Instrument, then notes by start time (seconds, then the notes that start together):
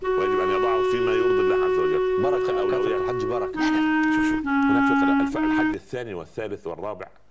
clarinet
0.02 F#4
3.53 D#4
4.42 C#4
5.31 D#4